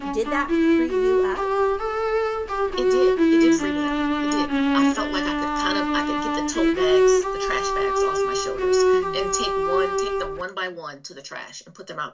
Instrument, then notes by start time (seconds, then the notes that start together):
viola
0.00 C#4
0.25 D4
0.48 E4
0.89 F#4
1.36 G4
1.79 A4
2.48 G4
2.73 F#4
3.17 E4
3.58 D4
4.48 C#4
4.95 D4
6.54 E4
6.75 F#4
7.22 G4
8.58 F#4
9.02 G4